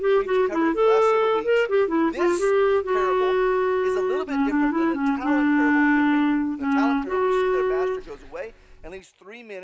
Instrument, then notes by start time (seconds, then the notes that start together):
clarinet
0.00 G4
0.25 F#4
0.51 E4
0.74 A4
1.44 A#4
1.69 G4
1.87 E4
2.16 F4
2.38 G4
2.83 F#4
4.26 C#4
4.49 D4
4.71 E4
4.93 C#4
5.22 D4
6.58 C#4
7.06 F#4